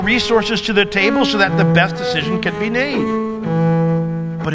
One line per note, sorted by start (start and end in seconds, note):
0.00 0.97 G#3
0.97 1.46 C#4
1.47 1.95 E3
1.95 2.20 B3
2.22 2.43 A3
2.43 2.93 G#3
2.96 3.44 A3
3.44 4.42 E3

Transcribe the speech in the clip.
resources to the table so that the best decision can be made. But